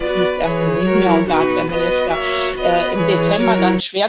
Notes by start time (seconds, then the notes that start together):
0.00 B3 F#4 B4 D5
0.43 E3 G#4 C#5
0.83 F#3 F#4 A#4
1.05 E4
1.25 B2 D#4 F#4 B4
1.67 B3 F#4 B4 D#5
2.10 A#3 C#5 E5
2.55 B3 B4 D#5
2.95 E3 G#4 C#5
3.36 F#3 F#4 A#4
3.58 E4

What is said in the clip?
fließt erst in diesem Jahr und da hat der Bundesminister äh, im Dezember dann schwer